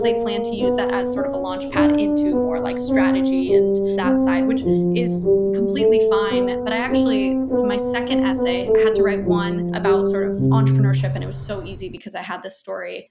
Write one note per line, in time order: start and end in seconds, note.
0.00 0.58 A#3
0.60 1.15 B3
1.15 1.73 C#4
1.75 2.31 D4
2.31 2.87 B3
2.87 3.45 C4
3.48 4.03 G3
4.03 4.61 C4
4.64 5.22 F3
5.23 5.77 G3
5.77 6.30 A3
6.30 6.88 B3
6.90 7.47 C4
7.50 8.08 B3
8.08 8.37 C4
8.37 8.65 B3
8.66 8.93 A3
8.93 9.22 G3
9.25 9.83 F3
9.83 10.38 G3
10.38 10.96 C3